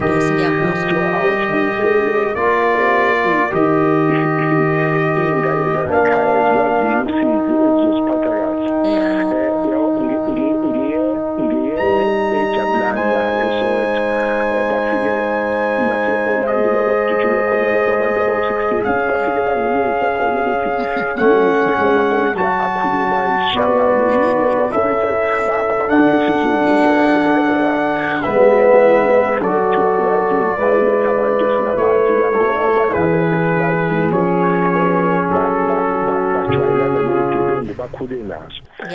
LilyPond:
<<
  \new Staff \with { instrumentName = "trumpet" } { \time 4/4 \tempo 4 = 51 dis''2 d''4 dis''4~ | dis''4 f''4 g''2~ | g''2 ais''4 gis''4~ | gis''2 dis''2 |
f''2 fis''4 a''4 | d''4 e''4 fis''2 | e''4 d''2 cis''4 | b'4 cis''4 a'4 gis'4 | }
  \new Staff \with { instrumentName = "horn" } { \time 4/4 ais'1~ | ais'1~ | ais'2. c''4~ | c''1 |
cis''1 | b'4 a'2. | b'4 a'4 b'4. a'8 | gis'2~ gis'8 fis'4 f'8 | }
  \new Staff \with { instrumentName = "trombone" } { \time 4/4 g'2 f'4 g'4~ | g'4 d'4 dis'2~ | dis'1~ | dis'2 gis'2~ |
gis'2 cis'4 fis'4~ | fis'4 e'4 d'2 | b4 fis'4 e'2~ | e'4 cis'2. | }
  \new Staff \with { instrumentName = "tuba" } { \time 4/4 dis8 f8 g8 gis8 ais4 dis4~ | dis4 ais4 dis'2~ | dis'2 g4 gis4~ | gis1 |
cis'2 a8 gis8 fis4 | b4 cis'4 d'2 | gis4 fis4 gis4 a4 | e4 f4 fis4 cis4 | }
>>